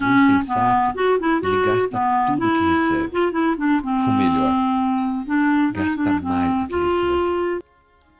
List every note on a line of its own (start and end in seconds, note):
0.00 0.43 C#4
0.47 0.94 B3
0.94 1.18 F#4
1.19 1.41 E4
1.41 1.89 F#4
1.90 2.37 B3
2.37 3.08 E4
3.11 3.32 F4
3.32 3.55 E4
3.57 3.81 D4
3.83 5.26 C4
5.26 5.72 D4
5.72 5.96 D#4
5.96 6.19 D4
6.21 6.68 C4
6.69 7.61 F4